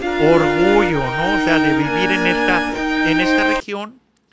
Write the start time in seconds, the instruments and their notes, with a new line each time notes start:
0.00 cello D4, viola F4, violin A#4 F5
0.92 cello D#4, viola D#4, violin G5
1.81 viola A#3, cello D4, violin G#5
2.72 viola D#4, cello D#4, violin G5
3.18 violin C5